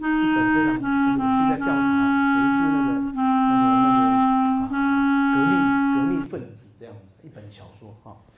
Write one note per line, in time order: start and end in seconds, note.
0.00 0.78 D#4
0.80 1.17 C#4
1.17 1.56 C4
1.58 3.13 C#4
3.13 4.69 C4
4.70 6.26 C#4